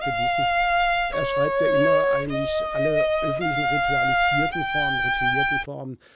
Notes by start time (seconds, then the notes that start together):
0.00 F5
1.12 C#5
2.29 D#5
3.40 F5
4.51 G5